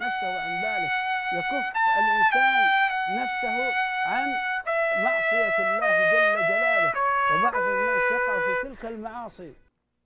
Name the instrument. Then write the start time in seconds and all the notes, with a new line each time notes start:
trumpet
0.00 F#5
1.74 A5
2.31 G5
2.89 F#5
4.65 E5
5.81 D#5
6.36 E5
6.94 C#5
7.53 B4